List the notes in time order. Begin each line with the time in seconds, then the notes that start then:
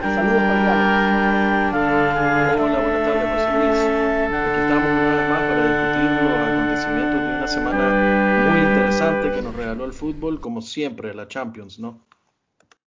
0.00 G3 D4 A#4 G5
1.71 D3 A4 F5
2.14 G#4
2.57 A3 A4 E5
3.47 C#4
4.29 D3 D4 F#5
7.69 G3 G4 B4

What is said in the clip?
Saludos cordiales. Hola, buenas tardes, José Luis. Aquí estamos una vez más para discutir los acontecimientos de una semana muy interesante que nos regaló el fútbol, como siempre, la Champions, ¿no?